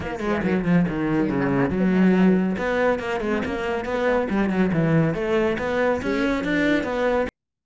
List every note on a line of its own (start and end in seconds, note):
0.00 0.19 A#3
0.19 0.41 G#3
0.43 0.64 F#3
0.64 0.85 F3
0.88 1.29 D#3
1.29 1.70 C#3
1.70 2.55 F#3
2.58 2.99 B3
2.99 3.20 A#3
3.20 3.41 G#3
3.45 3.85 A#3
3.85 4.27 B3
4.29 4.49 G3
4.49 4.70 F#3
4.72 5.14 E3
5.14 5.57 A3
5.58 6.01 B3
6.01 6.44 C#4
6.44 6.83 D4
6.83 7.26 B3